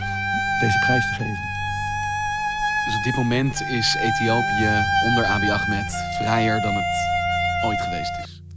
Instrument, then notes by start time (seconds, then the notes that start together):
violin
0.00 G5
1.19 G#5
3.54 G5
5.92 F5